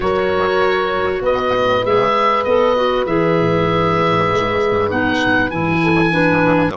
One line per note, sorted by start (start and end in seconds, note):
0.00 1.20 F#3
0.00 1.83 F#4
0.00 1.23 A#4
0.00 1.22 C#5
1.20 1.82 B3
1.20 5.82 B4
1.20 1.85 D#5
1.84 2.45 G#3
1.84 2.46 G#4
1.84 2.43 E5
2.43 3.06 B3
2.43 2.76 A4
2.43 3.05 D#5
2.76 3.06 F#4
3.06 4.28 E3
3.06 4.89 G#4
3.06 4.90 E5
4.33 4.91 G#3
4.89 5.50 B3
4.89 5.50 D#4
4.89 5.50 F#5
5.50 6.71 E3
5.50 6.11 E4
5.50 6.71 G#5
5.82 6.12 A4
6.11 6.71 D4
6.11 6.71 B4